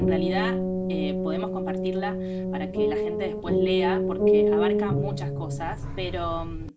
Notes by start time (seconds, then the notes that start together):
0.00 F#3
2.74 G#3
3.48 F#3
4.18 G#3
4.90 C#3